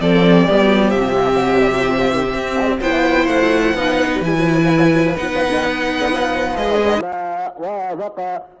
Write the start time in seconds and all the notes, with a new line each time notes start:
0.00 F3 C4 A4 D5
0.47 G3 B3 G4
0.89 C3 E5
0.97 C4
2.33 C4
2.79 B3 E4 C5 G5
3.27 A3 F#5
3.74 B3 D#4 B4
4.20 E3 E4 G#5
5.15 B3 D#4 F#5
6.56 G#3 G#4 D#5